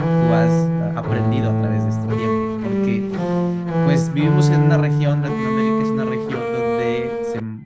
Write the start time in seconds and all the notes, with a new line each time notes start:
0.00 E3
1.06 A2
2.10 A3
2.62 G3
3.17 F3
3.69 E3
4.22 D3
5.27 A3
6.34 A#3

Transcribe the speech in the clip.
tú has ah, aprendido a través de este tiempo, porque pues vivimos en una región, Latinoamérica es una región donde se